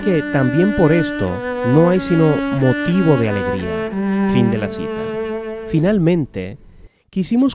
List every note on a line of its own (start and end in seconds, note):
0.00 1.28 D4
1.28 1.93 B3
1.95 2.61 C#4
2.61 2.92 D4
2.92 3.25 C#4
3.26 3.59 B3
3.60 3.91 A3
3.91 4.55 G3
4.55 5.85 A3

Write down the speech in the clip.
que también por esto no hay sino motivo de alegría. Fin de la cita. Finalmente, quisimos